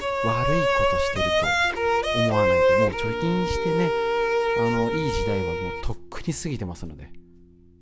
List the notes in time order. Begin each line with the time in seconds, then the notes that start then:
0.00 C#5
1.15 D#5
1.43 F5
1.75 A#4
2.03 D#5
2.31 C5
2.91 A#4